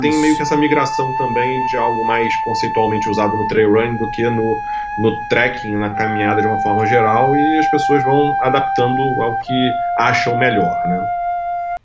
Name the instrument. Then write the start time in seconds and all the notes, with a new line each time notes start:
flute
0.00 A5
3.58 G#5
5.91 G5
9.45 F5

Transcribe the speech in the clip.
tem meio que essa migração também de algo mais conceitualmente usado no trail running do que no, no trekking, na caminhada de uma forma geral, e as pessoas vão adaptando ao que acham melhor, né?